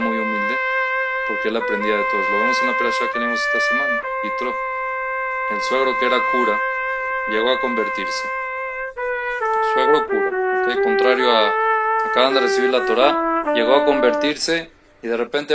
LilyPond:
\new Staff \with { instrumentName = "trumpet" } { \time 4/4 \tempo 4 = 134 c''2.~ c''8 b'8 | c''2. d''4~ | d''4 c''2.~ | c''1~ |
c''1 | b'4 a'4. g'8 fis'4 | g'4 a'2~ a'8 g'8~ | g'8 fis'8 e'4 d'2 | }